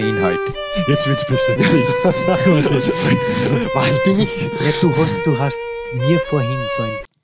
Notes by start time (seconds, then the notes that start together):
0.00 G4
0.54 D5
1.31 C5
1.56 B4
2.09 C5
2.63 B4
3.64 C5
4.19 A#4
5.98 C5
6.24 C#5